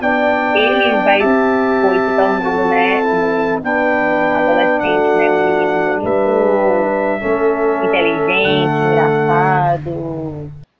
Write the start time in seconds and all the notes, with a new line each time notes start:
0.00 B3 D4 D5 G5
0.62 G4
0.92 D4
1.19 C4 G4 E5 A5
2.43 F#4 A4
3.02 E4
3.61 B3 D4 B4 G5
4.79 A3 F#4 F#5
6.03 G3 B4 E5
7.20 A3 C#4 A4
8.43 D3 A3 F#5